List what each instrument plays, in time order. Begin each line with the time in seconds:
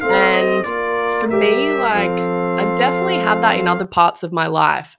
0.00 tuba A3, trombone C4, horn C5, trumpet F5
0.32 trumpet D#5
0.63 tuba A#3, trombone F4, horn A#4, trumpet D5
1.29 tuba G3, trombone G4, trumpet E5
1.90 tuba F3, trombone C4, horn A4, trumpet F5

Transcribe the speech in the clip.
And for me, like I've definitely had that in other parts of my life.